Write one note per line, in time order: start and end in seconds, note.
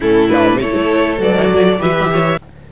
0.00 0.59 A2
0.00 0.29 C#4
0.00 0.59 E4
0.00 0.28 A4
0.28 0.59 D4
0.28 0.58 B4
0.59 1.19 A3
0.59 1.17 E4
0.59 1.79 A4
0.59 1.20 C#5
1.17 1.79 F#3
1.17 1.77 F#4
1.17 1.81 D5
1.78 2.38 E3
1.78 2.38 G4
1.78 2.09 B4
1.78 2.38 E5
2.12 2.38 C#5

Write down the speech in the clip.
Já, mikinn. Hvernig líst hann sér?